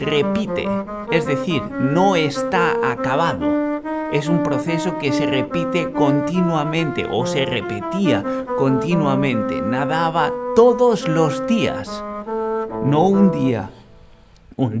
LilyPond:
\new Staff \with { instrumentName = "bassoon" } { \time 4/4 \tempo 4 = 142 gis8 g8 f8 g8 gis8 ais8 c'8 gis8 | cis'4. c'8 ais4 c'4 | d'4 dis'4 d'4 dis'4 | d'4 c'4 d'4 e'4 |
f'4 f4 f'8 e'8 d'8 c'8 | b8 a8 g4 c'2 | b2 c'2 | gis4 a4 a,4 e4 | }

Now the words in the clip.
repite, es decir, no está acabado es un proceso que se repite continuamente o se repetía continuamente. Nadaba todos los días, no un día. Un